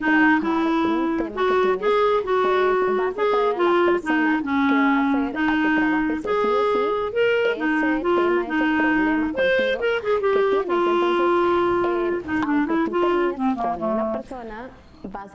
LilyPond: \new Staff \with { instrumentName = "clarinet" } { \time 4/4 \tempo 4 = 135 dis'4 e'2 fis'4 | gis'4 fis'2 gis'4 | f'4 dis'4 cis'2 | dis'2 gis'2 |
ais'4 dis'4 f'4 dis'4~ | dis'4 c''4 ais'8 gis'8 g'4 | f'2.~ f'8 dis'8 | d'8 e'8 f'4 c'8 ais8 a4 | }